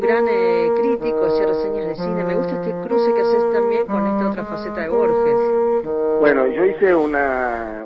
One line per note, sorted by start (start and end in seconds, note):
0.00 0.97 A#3
0.99 1.95 D#3
1.97 2.88 F3
2.88 3.85 A#3
3.87 4.35 G3
4.35 4.83 G#3
4.89 5.82 A#3
5.82 6.79 D#3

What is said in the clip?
gran eh, crítico, hacía reseñas de cine. Me gusta este cruce que haces también con esta otra faceta de Borges. Bueno, yo hice una,